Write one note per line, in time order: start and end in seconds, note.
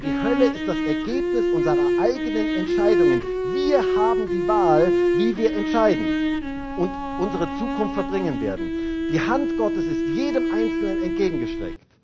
0.02 0.54 C#4
0.54 1.08 D#4
1.10 2.14 F4
2.14 2.66 D#4
2.66 3.20 F4
3.21 4.26 F#4
4.26 5.33 F4
5.36 6.41 D#4
6.41 8.55 C#4
8.57 11.76 E4